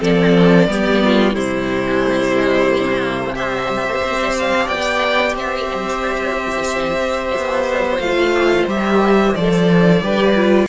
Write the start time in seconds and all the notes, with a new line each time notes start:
0.00 F3 C4 A4 D5
0.67 G3 B3 G4
1.04 F4
1.33 C3 G3 E4 C5
3.35 G4 C5 E5
4.03 C4
4.38 F5
4.65 B3 D5 G5
5.34 C4 C5 E5
7.36 B3
7.98 A3 F4 F5
8.67 G3 G4 E5
9.35 F3 A4 D5
10.01 G3 G4 B4
10.35 F4